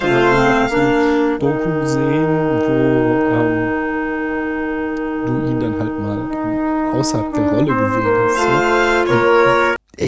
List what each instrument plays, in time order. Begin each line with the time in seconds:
0.00 bassoon A3, clarinet F4, trumpet C5, violin F5
0.34 clarinet C4
0.67 bassoon A#3, clarinet D4, trumpet A#4
1.38 bassoon D#3, clarinet D#4, violin G5
6.28 bassoon D#4
7.31 bassoon D4
7.67 bassoon C4, trumpet C5
8.03 bassoon A#3
8.35 bassoon A3, clarinet F4, violin F5
9.06 bassoon A#3, trumpet A#4, violin C#5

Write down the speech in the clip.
dann halt, wie gesagt, auch so eine Doku gesehen, wo ähm, du ihn dann halt mal außerhalb der Rolle gesehen hast, so. Und er